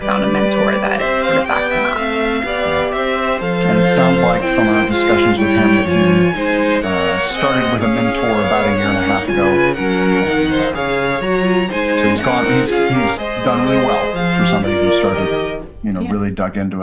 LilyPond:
<<
  \new Staff \with { instrumentName = "violin" } { \time 4/4 \tempo 4 = 123 d''2 e''8 f''8 g''4 | f''2 e''4 f''4~ | f''4 g''4 f''4 g''4 | gis''2 fis''2 |
f''2 fis''4 gis''4 | fis''2 f''4 ais''4 | gis''4 fis''4 f''4 dis''4~ | dis''4 f''4 d''4 dis''4 | }
  \new Staff \with { instrumentName = "violin" } { \time 4/4 b'2 c''4 d''8 e''8~ | e''4 d''4 c''2~ | c''2. cis''4~ | cis''4 c''4 cis''4 dis''4 |
cis''2.~ cis''16 b'8. | ais'4. c''8 cis''2 | c''4 ais'4 gis'8 ais'8 c''4~ | c''2 ais'2 | }
  \new Staff \with { instrumentName = "viola" } { \time 4/4 g'1 | c'4 g'2 a'4~ | a'4 e'4 f'4 e'4 | f'4 dis'4 ais'4 gis'4~ |
gis'2 cis'8. dis'16 f'4 | cis'4 dis'4 gis'4 fis'8 f'8 | dis'4 cis'8 dis'8 f'8 g'8 gis'4~ | gis'4. g'8 f'4 g'4 | }
  \new Staff \with { instrumentName = "cello" } { \time 4/4 g2 c'4 b4 | a4 b4 c'4 f4~ | f4 c'8 ais8 gis4 g4 | f4 gis4 ais4 c'4 |
cis'4 b4 ais4 cis4 | fis4 dis4 cis4 fis4 | gis4 ais8 c'8 cis'4 gis4~ | gis4 f4 ais4 dis4 | }
>>